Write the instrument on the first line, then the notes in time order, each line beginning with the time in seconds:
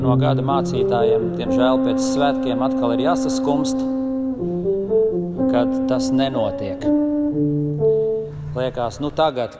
tuba
0.00 C3
0.49 F3
0.74 G3
0.97 A3
1.20 F3
1.45 C4
4.39 F3
4.63 G3
4.88 A3
5.11 F3
5.37 C4
6.32 C#4
6.82 D4
7.31 D3
7.78 A3